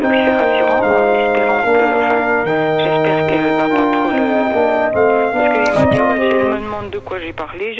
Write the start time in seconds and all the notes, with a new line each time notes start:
0.00 C4 D#4 C5 G5
0.39 A#3
0.82 G#3 F5
1.63 A#3 D4 A#4
2.43 D#3 D#4 G5
3.29 D#4
3.70 D4 F4
4.10 C4 D#4 D#5
4.52 A#3 D4
4.91 A3 C4 F5
5.32 B3 D4 D5
5.73 C4 D#4 D#5
5.96 F4
6.16 G4 C5